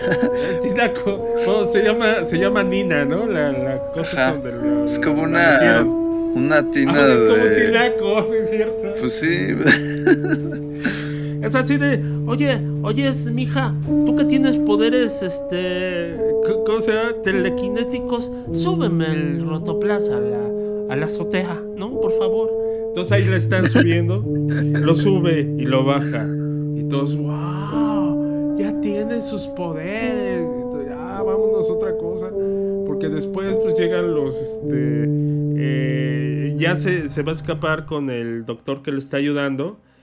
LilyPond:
\new Staff \with { instrumentName = "tuba" } { \time 4/4 \tempo 4 = 52 b4 ais4 b4 cis'4 | d'4 e'4 a2 | d1 | d'4 cis'4 a4 b4 |
e4 gis2 a4 | a,4 d2. | d'4 cis'4 b4 a4 | g4 a4 d2 | }